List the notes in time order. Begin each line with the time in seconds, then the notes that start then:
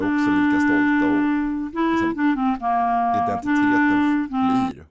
0.00 D4
1.72 E4
2.14 D4
2.35 C4
2.60 A#3
3.42 D4
4.29 C4